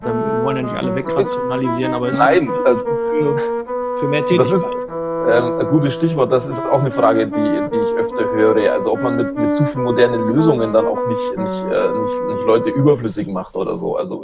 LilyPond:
\new Staff \with { instrumentName = "bassoon" } { \time 4/4 \tempo 4 = 148 a4. gis8 fis8 e8 b4 | e'8 dis'8 cis'4 b4 ais4~ | ais4 b2. | e1 |
e'4 cis'4 d'4 ais4 | b2 cis'4 d'4 | b4. a8 gis8 ais8 b4 | fis4 b2. | }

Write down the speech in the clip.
wir wollen ja nicht alle wegrationalisieren, aber es Nein, ist für, für mehr Tätigkeit. Das ist ähm, ein gutes Stichwort. Das ist auch eine Frage, die, die ich öfter höre. Also ob man mit, mit zu vielen modernen Lösungen dann auch nicht, nicht, äh, nicht, nicht Leute überflüssig macht oder so. Also